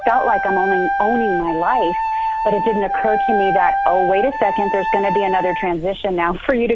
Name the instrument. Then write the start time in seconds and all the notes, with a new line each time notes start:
flute
0.00 G5
1.45 A5
2.86 G5
4.29 A5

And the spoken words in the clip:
felt like I'm only owning my life, but it didn't occur to me that, oh, wait a second, there's going to be another transition now for you to